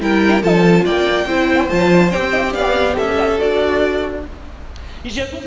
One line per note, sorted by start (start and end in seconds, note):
0.00 0.42 G3
0.00 0.42 E4
0.00 0.42 A#4
0.00 0.43 G5
0.42 0.84 F3
0.42 1.27 F4
0.42 0.84 A4
0.42 0.85 A5
0.85 1.25 A#3
0.85 1.26 D5
0.85 1.69 G5
1.25 1.67 C4
1.25 1.69 E4
1.25 2.53 C5
1.69 2.13 F3
1.69 2.12 F4
1.69 2.11 A5
2.11 2.54 C4
2.11 3.38 G4
2.11 2.53 G5
2.53 2.96 B3
2.53 2.94 D5
2.53 2.96 F5
2.94 3.40 C#4
2.94 4.21 A4
2.94 3.39 E5
3.38 4.26 D4
3.38 4.22 F#4
3.38 4.23 D5